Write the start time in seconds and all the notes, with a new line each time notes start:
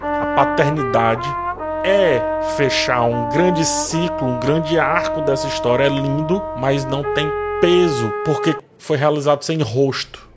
0.01 D4
0.76 G4
1.16 F4
1.58 D#4
3.10 D4
3.91 D#4
7.02 G#4